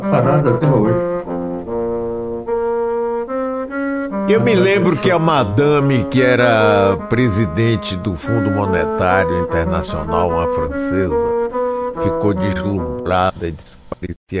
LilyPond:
\new Staff \with { instrumentName = "bassoon" } { \time 4/4 \tempo 4 = 146 g8 f8 e8 c8 f4 f,4 | ais,2 ais2 | c'4 cis'4 g2 | gis4 gis,4 cis4 cis'8 c'8 |
ais4 gis2. | cis'4 a4 b4 e8 fis8 | gis8 a8 b4 cis'4 ais4 | b4 e4 fis4 b,4 | }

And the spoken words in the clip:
parado até hoje. Eu me lembro que a madame, que era presidente do Fundo Monetário Internacional, uma francesa, ficou deslumbrada e disse que parecia